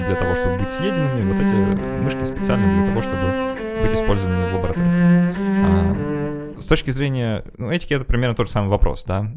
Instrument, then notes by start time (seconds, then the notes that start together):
cello
0.00 B3
0.59 C4
1.21 G3
1.77 C3
2.38 G3
2.97 C4
3.58 A3
4.12 A#3
4.75 F3
5.34 G3
5.93 D3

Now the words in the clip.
для того, чтобы быть съеденными, вот эти мышки специально для того, чтобы быть использованы в лабораториях. А, с точки зрения ну, этики это примерно тот же самый вопрос, да.